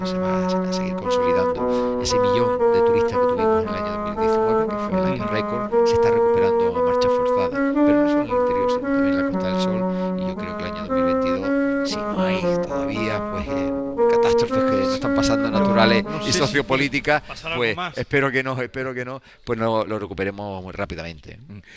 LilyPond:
\new Staff \with { instrumentName = "bassoon" } { \time 4/4 \tempo 4 = 116 fis2 b4 b,4 | b4 ais4 b8 a8 gis4 | a4 gis8 fis8 gis4 ais4~ | ais4 b4. cis'8 d'4 |
b4 cis'4 fis2 | gis4 c'4 cis'4 gis8 fis8 | f8 cis8 gis4 cis4 ais4 | c'4 cis'4 g4 gis4 | }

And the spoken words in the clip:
se va a, seguir consolidando. Ese millón de turistas que tuvimos en el año 2019, que fue el año récord, se está recuperando a marcha forzada, pero no solo en el interior, sino también en la Costa del Sol y yo creo que el año 2022, si no hay todavía pues eh, catástrofes que no están pasando naturales y sociopolíticas, pues espero que no, espero que no, pues no lo recuperemos muy rápidamente.